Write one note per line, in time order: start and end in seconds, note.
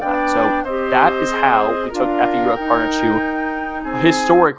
0.00 0.63 B3
0.00 0.66 D4
0.00 0.64 D5
0.00 0.64 G5
0.63 1.91 C4
0.63 1.28 G4
0.63 1.89 C5
0.63 1.92 D#5
1.28 1.90 G#4
1.89 2.57 D4
1.89 2.54 F4
1.89 3.80 A#4
1.89 2.55 F5
2.55 4.47 D#4
2.55 3.84 D#4
2.55 3.82 G5
3.83 4.47 C4
3.83 4.47 G#4
3.83 4.47 G#5